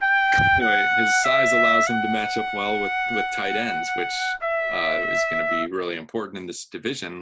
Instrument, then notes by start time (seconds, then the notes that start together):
trumpet
0.00 G5
0.61 F#5
1.24 E5
1.86 F#5
4.40 E5